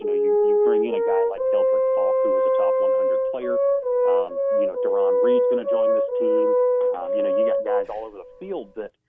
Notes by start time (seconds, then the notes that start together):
0.00 G#4
0.88 A#4
1.36 C5
3.40 C#5
3.82 B4
4.27 C#5
4.73 B4
5.63 C#5
6.08 B4
6.98 C#5
7.65 B4